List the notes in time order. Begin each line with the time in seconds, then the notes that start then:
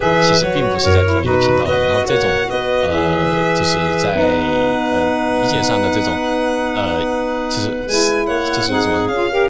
0.00 E3 G#4 B4 E5
0.39 F#3 F#4 C#5
0.83 F#2 A#4
1.03 E4
1.22 B2 D#4 F#4 B4
1.65 B3 F#4 B4 D#5
2.06 A#3 C#5 F#5
2.48 B3 B4 D#5
2.89 E3 G#4 E5
4.12 B3 D#4 F#5
7.86 G#3 E4 G#5
8.26 A#3 C#5 F#5
8.67 C4 D#4 G#4
9.07 C#4 F4 F5
9.30 G4 A#4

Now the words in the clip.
其实并不是在同一个频道。然后这种呃就是在呃理解上的这种呃就是是就是什么